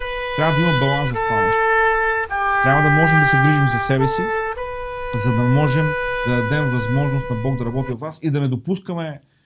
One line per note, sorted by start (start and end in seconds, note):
0.00 1.13 B4
1.14 2.27 A4
2.29 3.98 G4
3.98 4.55 A4
4.56 7.93 B4